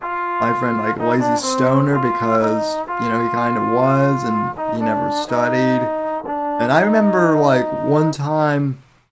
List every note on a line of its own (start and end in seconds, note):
0.02 0.98 F4
0.98 1.19 D#4
1.19 1.42 D4
1.42 1.90 C4
1.94 2.40 F4
2.40 2.87 D#4
2.87 4.55 F4
4.56 4.79 D#4
4.79 5.27 D4
5.28 6.24 D#4
6.26 6.71 D4
6.71 8.15 D#4